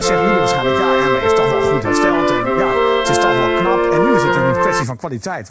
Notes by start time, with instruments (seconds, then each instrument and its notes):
0.00 bassoon F3, clarinet A4, oboe C5, flute F5
0.61 bassoon C4, clarinet G4, flute E5
1.20 bassoon A3, clarinet A4
1.49 clarinet G4
1.82 bassoon D4, clarinet F4, oboe A4, flute D5
2.12 oboe B4
2.41 bassoon C4, clarinet G4, oboe C5, flute E5
2.73 bassoon A#3
3.03 bassoon A3, clarinet F4, flute F5
3.33 flute E5
3.63 bassoon A#3, flute D5
3.92 oboe A#4
4.25 bassoon F3, flute C5
4.55 oboe A4